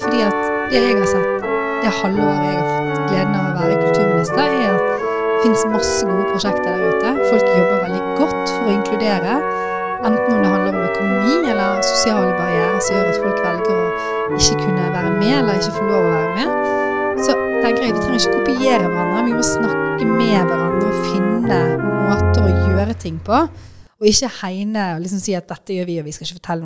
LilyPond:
<<
  \new Staff \with { instrumentName = "trumpet" } { \time 4/4 \tempo 4 = 84 d''2 e''4 fis''4~ | fis''4 e''4 d''4 cis''4 | b'8 cis''8 d''4 e''4 fis''4~ | fis''4 cis''4 d''4 e''4 |
fis''8 e''8 d''4 e''8 d''8 cis''4 | b'2 c''4 d''4 | dis''4 d''4 c''4 ais'4 | c''8 ais'8 gis'4 g'8 f'4. | }
  \new Staff \with { instrumentName = "horn" } { \time 4/4 a'4 b'4 a'2~ | a'4 gis'4 a'8 b'8 a'4 | g'4 fis'4 b'4 ais'4~ | ais'2 b'4 ais'8 b'8 |
cis''4 b'2 a'4~ | a'4 gis'4 a'4 g'4~ | g'4 f'4 dis'8 f'8 g'4~ | g'4. f'8 e'4 c'4 | }
  \new Staff \with { instrumentName = "trombone" } { \time 4/4 fis'4 g'4 cis'4 d'4 | cis'4 b4 fis'4 e'4~ | e'4 d'8 cis'8 b4 cis'4~ | cis'4 fis'2 g'4 |
fis'2 e'2 | fis'4 e'2 d'4 | c'8 ais8 gis8 ais8 c'8 d'8 dis'8 cis'8 | c'2 ais8 gis4. | }
  \new Staff \with { instrumentName = "tuba" } { \time 4/4 d'4 g4 a4 d4~ | d4 e4 fis8 gis8 a4 | ais4 b8 a8 g4 fis4~ | fis2 b8 d'8 cis'8 b8 |
ais4 b8 a8 gis4 a4 | d4 e4 a4 b4 | c'4 f8 g8 gis4 dis4 | e4 f4 c4 f,4 | }
>>